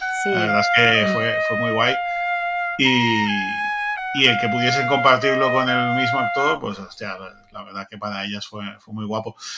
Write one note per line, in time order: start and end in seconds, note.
0.00 0.47 F#5
0.47 0.93 F5
0.93 1.85 D#5
1.85 2.79 F5
2.84 3.27 A#5
3.27 3.97 G#5
3.97 4.20 F#5
4.25 5.20 F5
5.20 5.66 D#5
5.66 6.61 F5